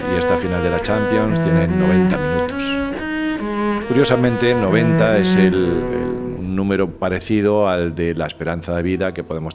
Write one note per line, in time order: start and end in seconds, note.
0.00 0.42 B3
0.42 0.84 A#3
0.85 1.28 B3
1.28 1.68 E3
1.68 2.11 F#3
2.13 2.50 B3
2.50 2.92 C#4
2.99 3.39 D#4
3.39 3.81 G#3
3.81 4.24 A#3
4.26 4.68 B3
4.68 5.10 E3
5.10 5.53 F#3
5.53 6.38 B2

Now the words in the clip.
Y esta final de la Champions tiene 90 minutos. Curiosamente, 90 es el, un número parecido al de la esperanza de vida que podemos